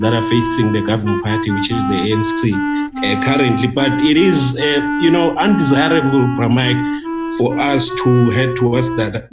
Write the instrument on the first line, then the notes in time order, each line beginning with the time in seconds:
clarinet
0.00 E4
1.02 F4
1.25 E4
1.46 D4
1.67 C4
2.07 E4
2.48 D4
2.92 C4
3.73 D4
4.12 C#4
4.56 D4
5.38 C#4
6.61 D4
7.00 E4
7.47 D4
7.66 E4
7.85 F#4
8.68 E4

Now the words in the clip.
that are facing the governing party, which is the ANC uh, currently. But it is, uh, you know, undesirable, Pramike, for us to head towards that